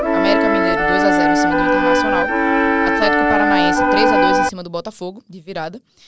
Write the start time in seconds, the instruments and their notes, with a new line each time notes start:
0.00 bassoon C#4, clarinet E4, oboe A4, flute E5
0.76 clarinet D4, bassoon D4, flute F#5
1.49 bassoon B3, oboe B4, flute G5
2.27 bassoon C#4, clarinet E4, oboe A4
2.98 bassoon D4, clarinet D4, flute F#5
3.74 bassoon B3, oboe B4, flute G5